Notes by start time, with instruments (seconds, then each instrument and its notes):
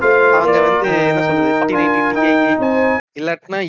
0.00 tuba A3, trombone F4, horn C5, trumpet F5
0.41 tuba A#3, horn A#4, trumpet D5
0.83 tuba D#3, trombone D#4, trumpet G5
1.28 tuba D#4
1.71 tuba D4, trombone F4, trumpet G#5
2.13 tuba D#4, trombone D#4, trumpet G5
2.58 tuba C4, horn C5, trumpet G#5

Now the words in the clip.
அவங்க வந்து என்ன சொல்றது ஃபார்ட்டி நைன்டி டிஐ இல்லாட்டினா